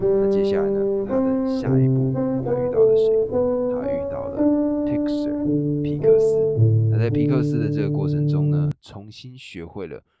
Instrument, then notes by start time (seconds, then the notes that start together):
tuba
0.00 G3
1.09 C4
1.65 C3
2.14 C4
2.46 B3
2.73 A3
3.31 B3
3.81 C#4
4.36 D4
5.44 D3
6.01 A3
6.56 A2
7.09 D3